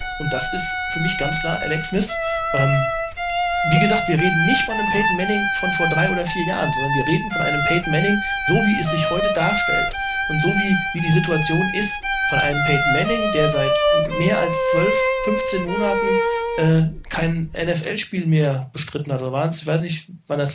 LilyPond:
\new Staff \with { instrumentName = "violin" } { \time 4/4 \tempo 4 = 115 fis''1 | e''2 f''2 | g''4 a''4 g''2 | a''2 f''4 g''4~ |
g''4 dis''4 f''4 g''4~ | g''4 gis''2 g''4 | f''4 dis''4 d''4 c''4~ | c''2 ais'2 | }